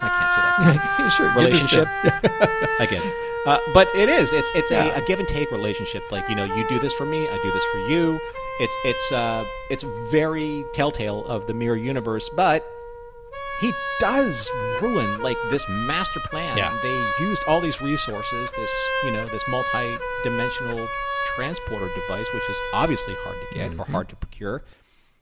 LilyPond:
\new Staff \with { instrumentName = "oboe" } { \time 4/4 \tempo 4 = 81 f'4 g'4 f'8 g'8 a'4 | ais'1~ | ais'16 g'8 a'8 ais'2 c''8.~ | c''4~ c''16 ais'2~ ais'8.~ |
ais'2 cis''4. b'8 | cis''8 ais'8 dis''4 cis''2 | dis''8 cis''8 c''4 cis''4 b'4 | cis''4 b'2. | }